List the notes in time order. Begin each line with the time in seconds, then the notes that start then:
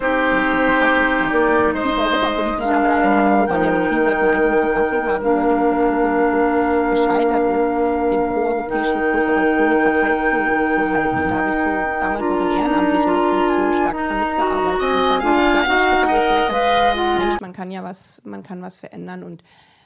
0.00 C4 D#4 G4 C5
1.29 A#3 D5
1.73 G#3 C5 D#5
2.58 D4 A#4 F5
3.03 G3
3.46 F3 D#4 G5
3.91 D#3
5.21 A#3 D4 F5
8.67 D#3 D#4 G5
11.32 D#4
12.18 D4 F4 A#5
12.62 D#4
13.04 F4
13.48 G#5
13.90 D#4 A#5
14.37 F#4
14.78 C4 D#5 G#5
15.19 D4 F4 F5
15.63 D#4 F#4 F#5
16.08 A#4 D#5
16.50 G#3 B4 F5
16.94 F4 F#5
17.18 G#5